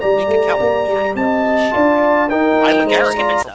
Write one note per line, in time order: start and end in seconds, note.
0.00 0.28 G3
0.00 1.71 G4
0.00 1.15 D5
0.00 1.14 A#5
0.28 0.56 A3
0.60 0.87 A#3
0.87 1.15 G3
1.15 1.72 C4
1.15 1.74 D#5
1.15 2.29 A5
1.71 2.31 D4
1.71 2.28 F4
1.71 2.29 D5
2.29 3.15 D#4
2.29 2.84 D#4
2.29 2.86 A#4
2.29 2.86 G5
2.84 3.41 G#3
2.84 3.14 C5
2.84 3.43 A#5
3.16 3.43 F4
3.16 3.43 D5